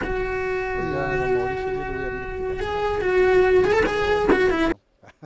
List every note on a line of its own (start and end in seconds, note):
0.03 2.59 F#4
2.59 3.01 G#4
3.01 3.64 F#4
3.64 3.73 G#4
3.73 3.83 A4
3.86 4.28 G#4
4.32 4.50 F#4
4.50 4.71 E4